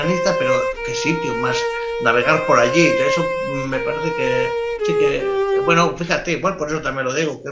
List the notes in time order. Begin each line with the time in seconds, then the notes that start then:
0.00 C5
0.75 A#4
2.20 C5
3.71 A#4
4.78 G#4
5.19 G4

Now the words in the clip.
pero qué sitio más navegar por allí. Eso me parece que sí que, bueno, fíjate, igual por eso también lo digo, que